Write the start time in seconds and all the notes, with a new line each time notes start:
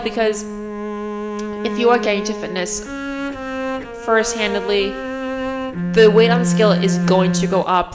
0.00 G#3
2.85 C#4
3.33 C4
3.83 A#3
4.77 C4
5.74 F3